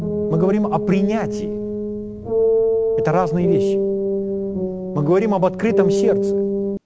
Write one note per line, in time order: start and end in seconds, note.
0.00 2.25 G#3
2.25 3.38 A3
3.41 4.54 G3
4.54 5.67 F#3
5.68 6.77 G3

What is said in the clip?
мы говорим о принятии. Это разные вещи. Мы говорим об открытом сердце.